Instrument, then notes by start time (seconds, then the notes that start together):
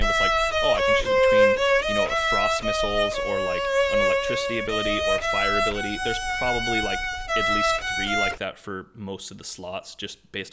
violin
0.01 E5
0.51 D#5
0.76 C#5
1.04 C5
1.56 C#5
1.81 D#5
2.09 E5
2.62 D#5
3.13 C#5
4.68 D#5
5.21 E5
5.74 F#5
7.28 E5
7.81 F#5
8.06 F5